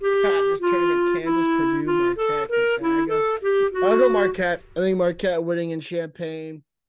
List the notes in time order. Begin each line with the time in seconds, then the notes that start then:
0.00 G4
0.59 F4
1.22 E4
1.84 F4
2.15 A4
2.49 A#4
2.80 E4
3.07 A4
3.41 G4
3.71 F#4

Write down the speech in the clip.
God, this tournament: Kansas, Purdue, Marquette, Gonzaga. I'll go Marquette. I think Marquette winning in Champaign.